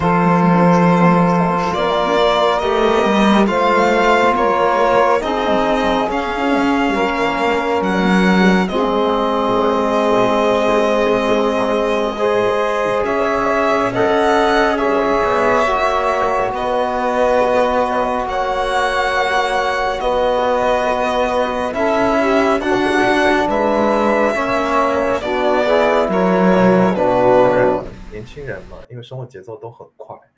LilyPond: <<
  \new Staff \with { instrumentName = "violin" } { \time 4/4 \tempo 4 = 69 c''2 d''4 dis''4 | f''4 cis''4 dis''4 f''4~ | f''4 fis''4 dis''2~ | dis''2. e''4 |
fis''4 e''2 dis''4~ | dis''4 fis''2 dis''4~ | dis''4 e''4 fis''4 e''4~ | e''4 d''4 cis''4 b'4 | }
  \new Staff \with { instrumentName = "saxophone" } { \time 4/4 a'2 ais'2 | c''4 ais'4 gis'2 | ais'2 gis'2~ | gis'2 c''4 cis''4 |
dis''4 cis''2 b'4~ | b'4 cis''2 b'4~ | b'4 a'8 g'8 fis'4 b'4 | cis''4 fis'8 gis'8 ais'4 fis'4 | }
  \new Staff \with { instrumentName = "trombone" } { \time 4/4 f'2. g'4 | f'2 dis'4 cis'4~ | cis'2 c'2~ | c'2 gis'2 |
a'4 gis'4 fis'2~ | fis'1~ | fis'4 e'4 d'2 | cis'4 d'8 e'4. d'4 | }
  \new Staff \with { instrumentName = "cello" } { \time 4/4 f2 ais4 a8 g8 | a4 ais4 c'4 cis'4 | ais4 fis4 gis2~ | gis2. cis'4~ |
cis'4. b8 ais4 b4~ | b4 ais2 b4~ | b4 cis'4 d'4 gis4 | ais4 b4 fis4 b,4 | }
>>